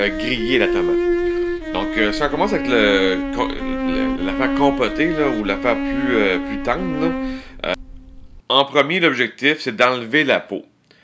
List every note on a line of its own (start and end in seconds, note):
0.00 0.32 D#4
0.37 1.61 F4
1.61 2.25 D#4
2.29 3.57 C#4
3.57 4.19 C4
4.19 4.82 C#4
4.84 5.43 D#4
5.43 6.71 C#4
6.77 7.40 C4